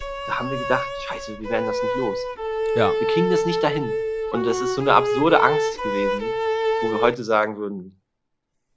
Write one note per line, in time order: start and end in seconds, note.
0.00 1.40 C#5
1.44 2.36 B4
2.36 4.34 A4
4.34 4.80 F#4
4.80 5.27 G#4
5.28 5.74 A4
5.77 6.19 B4
6.19 7.13 A4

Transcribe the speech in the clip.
da haben wir gedacht, scheiße, wir werden das nicht los. Ja, Wir kriegen das nicht dahin. Und das ist so eine absurde Angst gewesen, wo wir heute sagen würden,